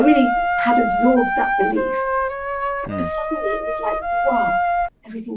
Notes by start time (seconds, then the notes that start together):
0.00 F5
1.15 G5
1.75 C5
2.28 C#5
2.88 D#5
4.01 F5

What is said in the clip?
really had absorbed that belief. Hmm. But suddenly it was like, wow, everything